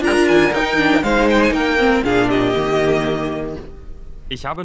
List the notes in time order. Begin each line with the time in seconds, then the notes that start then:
0.00 D4 F4 A#4 A#5
0.28 G#5
0.52 D#4 G5
0.77 D4
1.03 G#3 D#4 C5 F5
1.29 G5
1.42 G#5
1.50 A#3 A#4 G5
1.78 C4
2.03 A#2 D4 G#4 F5
2.28 G4 D#5
2.55 D#3 A#3